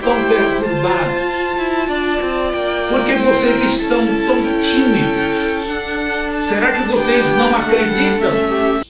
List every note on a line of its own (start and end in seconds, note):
0.00 0.63 E4
0.00 0.63 G4
0.00 1.88 C5
0.00 0.62 G5
0.62 1.57 F4
0.62 3.12 F4
0.62 2.51 A5
1.57 1.87 E4
1.87 2.19 D4
1.87 3.14 D5
2.21 2.53 C4
2.51 3.15 A#3
2.51 3.78 G5
3.12 3.78 C4
3.12 5.65 E4
3.12 3.45 C5
3.45 3.77 A#4
3.78 5.67 C#4
3.78 6.93 A4
3.78 4.42 A5
4.43 5.66 G5
5.66 6.93 D4
5.66 8.20 D4
5.66 6.30 F#5
6.31 6.95 A5
6.93 7.56 B3
6.93 7.56 G4
6.93 7.57 G5
7.56 7.88 A3
7.56 8.49 A4
7.56 8.20 F#5
7.88 8.18 G3
8.18 8.81 A3
8.18 8.83 C#4
8.18 8.83 E5
8.49 8.80 G4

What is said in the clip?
tão perturbados? Por que vocês estão tão tímidos? Será que vocês não acreditam?